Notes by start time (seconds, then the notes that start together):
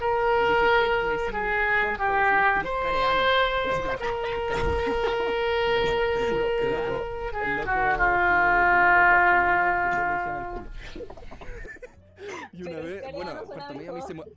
0.00 A#4
1.32 G#4
1.98 G4
2.64 C5
3.99 A#4
7.32 G#4
7.65 F#4
7.97 F4